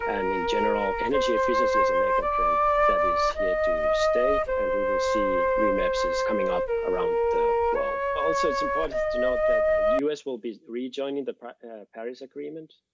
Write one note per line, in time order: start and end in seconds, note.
0.00 1.10 A#4
1.12 2.21 C5
2.21 3.32 D5
3.34 4.45 D#5
4.46 6.67 C5
6.67 7.74 A#4
7.74 8.85 C#5
8.90 9.99 D#5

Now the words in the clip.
And in general, energy efficiency is a mega trend that is here to stay, and we will see new MEPS is coming up around the world. Also, it's important to note that the US will be rejoining the uh, Paris Agreement,